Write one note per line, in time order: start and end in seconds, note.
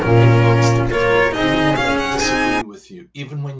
0.00 0.91 A#2
0.00 0.89 C#4
0.00 0.91 F4
0.00 0.88 A#4
0.89 1.35 A#3
0.89 1.31 F4
0.89 1.34 A#4
0.89 1.33 C#5
1.31 1.76 C4
1.31 1.75 D#4
1.31 2.62 G#4
1.31 1.75 D#5
1.75 2.20 C#4
1.75 1.97 F5
1.98 2.19 F#5
2.19 2.62 C4
2.19 2.62 D#4
2.19 2.62 G#5